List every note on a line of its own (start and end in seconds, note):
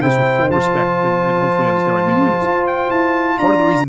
0.00 0.48 C3
0.00 0.50 E4
0.00 3.37 C5
0.00 0.49 G5
0.49 2.41 F3
0.49 3.84 F4
0.49 2.67 A5
2.41 2.89 F4
2.67 2.90 G5
2.90 3.38 E4
2.90 3.38 A5
3.38 3.84 D4
3.38 3.84 D5
3.38 3.84 A#5